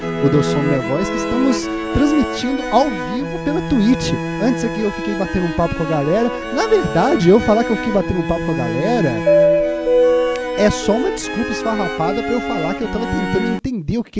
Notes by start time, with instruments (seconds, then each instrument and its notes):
0.00 cello E3, viola B3, violin G#4 E5
0.79 cello G#3, viola E4, violin B4
1.61 cello A3, violin C#5 F#5
2.41 cello B3, viola D#4, violin B4
3.19 cello E3, viola E4, violin G#5
4.81 cello E4
5.24 cello D#4
5.61 cello C#4, violin C#5
6.02 cello B3
6.40 cello A3, violin F#5
7.21 cello B3, viola D#4, violin B4
7.99 cello E3, viola E4, violin G#5
9.60 cello B3, violin F#5
10.02 violin C#5
10.37 viola D#4, violin B4
10.80 violin A4
11.21 cello C4, violin G#4 G#5
11.62 violin F#5
11.99 cello C#4, viola C#4, violin F5
12.81 cello F#3, violin A#4 F#5